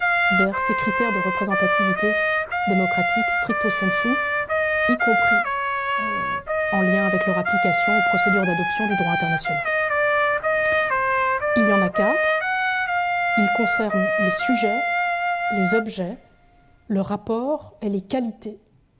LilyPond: \new Staff \with { instrumentName = "trumpet" } { \time 4/4 \tempo 4 = 121 f''4 c''2 d''4 | dis''4 f''2 d''4~ | d''4 dis''4 f''4 cis''4~ | cis''4 dis''2 f''4~ |
f''4 gis''4 g''4 f''8 dis''8 | d''4 dis''4 c''4 d''4 | dis''4 fis''4 f''2 | dis''4 f''2. | }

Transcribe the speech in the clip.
vers ces critères de représentativité démocratique stricto sensu, y compris euh, en lien avec leur application aux procédures d'adoption du droit international. Il y en a quatre. Ils concernent les sujets, les objets, le rapport et les qualités